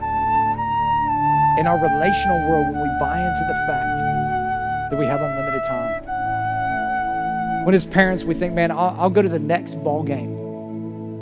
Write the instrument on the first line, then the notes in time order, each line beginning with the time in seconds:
flute
0.00 A5
0.56 A#5
1.08 A5
1.63 G5
2.72 F#5
4.90 E5
6.05 F#5